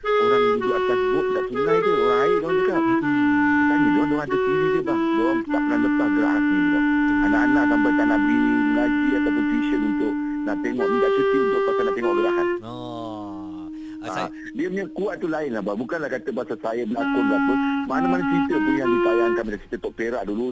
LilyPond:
\new Staff \with { instrumentName = "clarinet" } { \time 4/4 \tempo 4 = 99 gis'4 fis'4. gis'16 a'16 gis'4 | fis'8 e'8 d'2 fis'4 | e'4 d'2.~ | d'1~ |
d'4.~ d'16 g'2 f'16~ | f'8. dis'2.~ dis'16~ | dis'1 | cis'4. c'8 cis'8 dis'8 f'4 | }